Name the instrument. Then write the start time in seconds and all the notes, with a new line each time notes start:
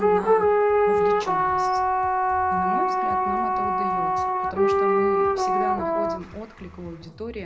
trombone
0.00 G#4
0.25 A4
0.40 G#4
1.25 F#4
4.56 G4
5.37 F#4
5.78 E4